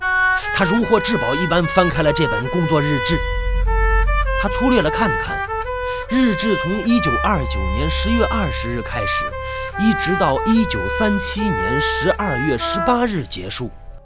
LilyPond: \new Staff \with { instrumentName = "oboe" } { \time 4/4 \tempo 4 = 148 fis'4 gis'8 ais'8 b'2 | cis''8. b'16 ais'4 b'2~ | b'4 a'4 d''8 c''8 b'4 | a'4 g'8 a'8 b'4 c''4~ |
c''4 d''4 c''2~ | c''2 d''4 c''4 | g'4. a'8 b'2 | a'2 gis'4 e'4 | }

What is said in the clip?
他如获至宝一般翻开了这本工作日志，他粗略的看了看。日志从一九二九年十月二十日开始，一直到一九三七年十二月十八日结束，